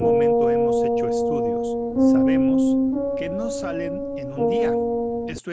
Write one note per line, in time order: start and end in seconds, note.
0.00 1.95 A#3
1.95 2.92 C4
2.92 4.37 C#4
4.37 5.36 A#3